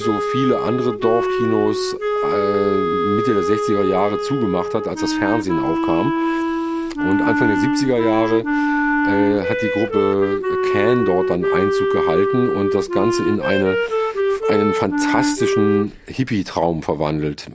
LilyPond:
\new Staff \with { instrumentName = "clarinet" } { \time 4/4 \tempo 4 = 121 gis'2 fis'2 | gis'1~ | gis'2 dis'4 e'4~ | e'2 d'2 |
e'4 d'2 b'4 | a'8 g'8 fis'2 g'4~ | g'2 f'4 c''8 ais'8 | a'8 g'8 a'4 d'4 g'4 | }